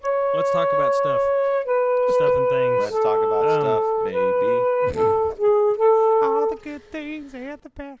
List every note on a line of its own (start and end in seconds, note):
0.00 1.64 C#5
1.64 2.88 B4
2.89 4.11 A4
4.11 4.92 B4
4.92 5.33 A4
5.38 5.76 G#4
5.76 6.58 A4